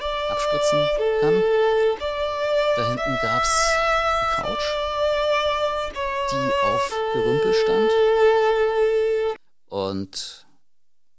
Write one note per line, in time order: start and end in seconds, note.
0.00 0.98 D5
0.98 1.96 A4
1.99 2.96 D5
2.96 4.43 E5
4.43 5.91 D5
5.95 6.90 C#5
6.90 9.36 A4